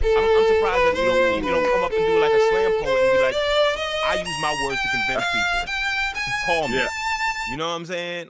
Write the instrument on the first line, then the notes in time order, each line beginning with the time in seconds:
violin
0.02 A4
0.72 B4
0.93 C5
1.42 B4
1.90 A4
2.84 C5
3.31 D5
3.76 D#5
4.25 A#5
4.69 G5
5.18 F5
5.66 G5
6.14 G#5
6.62 A5